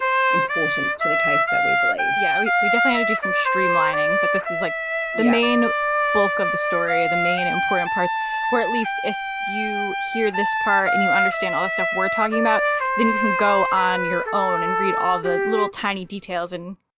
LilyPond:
\new Staff \with { instrumentName = "trumpet" } { \time 4/4 \tempo 4 = 122 c''4 d''4 e''4 f''4 | g''4 f''4 e''8 d''8 c''4 | d''4 e''2 d''4~ | d''2 f''4 g''4 |
a''2 g''2~ | g''4 a''4 f''4 e''4~ | e''4 d''4 c''2 | b'4 a'2 g'4 | }